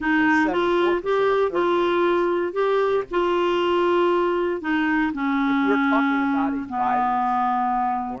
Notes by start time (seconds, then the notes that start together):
0.00 D#4
0.50 F4
1.03 G4
1.51 F4
2.52 G4
3.10 F4
4.61 D#4
5.13 C#4
6.69 B3